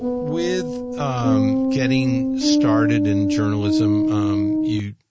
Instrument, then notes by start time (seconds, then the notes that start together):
tuba
0.00 B3
1.22 C4
2.40 D4
3.59 D#4